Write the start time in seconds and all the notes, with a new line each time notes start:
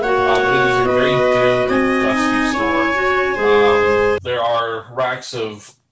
0.00 A#3 F#4 C#5 F#5
0.83 B3 B4 D#5
1.68 C4 D#5 G#5
2.11 D#4
2.52 C#4 E4 C#5
2.94 F#4
3.35 G#3 G#4 C5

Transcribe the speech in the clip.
uh, but it is a very dim and dusty store. Um, there are racks of